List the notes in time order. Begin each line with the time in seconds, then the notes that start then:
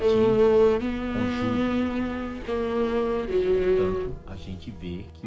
0.00 A3
0.80 B3
2.47 A#3
3.28 F#3